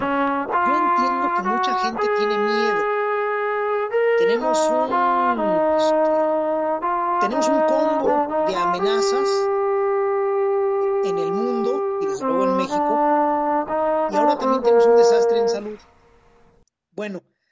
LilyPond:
\new Staff \with { instrumentName = "trombone" } { \time 4/4 \tempo 4 = 123 cis'4 f'2 fis'4 | gis'1 | ais'4 dis'4 f'4 dis'4~ | dis'2 f'4 dis'4~ |
dis'8 d'8 dis'8 f'8 g'2~ | g'1~ | g'4 c'4 d'2 | dis'4 d'8 c'8 ais2 | }